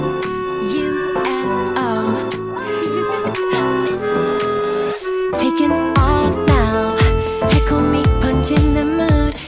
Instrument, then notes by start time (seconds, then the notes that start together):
clarinet
0.00 F#4
2.64 G#4
3.32 F#4
3.98 G#4
5.00 F#4
5.35 E4
6.02 F#4
6.32 G#4
6.68 A4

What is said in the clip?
UFO. Um, taking off now. Tackle me, punch in the mood.